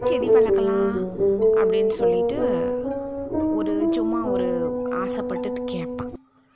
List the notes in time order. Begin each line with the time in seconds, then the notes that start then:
0.01 B3
0.26 A3
0.47 G3
0.93 F#3
1.18 G3
1.38 A3
1.99 A#3
2.37 B3
2.83 C#4
3.33 D#4
3.79 E4
4.23 B3